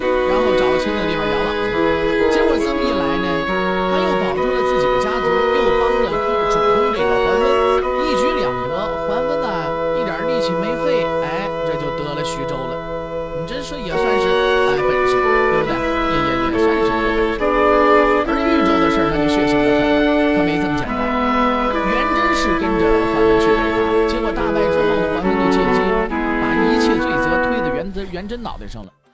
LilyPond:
<<
  \new Staff \with { instrumentName = "oboe" } { \time 4/4 \tempo 4 = 69 b'2. cis''4~ | cis''4 dis''2 e''4 | fis''8 e''8 dis''4 e''2~ | e''1 |
fis''4 d''4 e''4 cis''4 | d''4 e''4 fis''2 | e''4 d''4 cis''2 | b'4 a'4 gis'4 fis'4 | }
  \new Staff \with { instrumentName = "violin" } { \time 4/4 fis'4 gis'2. | ais'4 b'2. | cis''4 b'2.~ | b'1 |
cis''4 b'2 a'4 | gis'4 a'2. | b'2 a'2 | gis'4 fis'4 e'2 | }
  \new Staff \with { instrumentName = "viola" } { \time 4/4 dis'2 e'2 | fis'2. gis'4 | fis'2 gis'2~ | gis'1 |
fis'2 e'2 | d'4 e'4 d'2 | b4 e'2.~ | e'8 dis'8 cis'8 b16 a16 b2 | }
  \new Staff \with { instrumentName = "bassoon" } { \time 4/4 b4 gis4 e8 dis8 cis4 | fis4 b4 ais4 gis4 | ais4 b4 e2~ | e1 |
ais4 b8 a8 gis4 a4 | b4 cis'4 d'2 | gis2 a2 | e4 fis4 gis8 a8 b4 | }
>>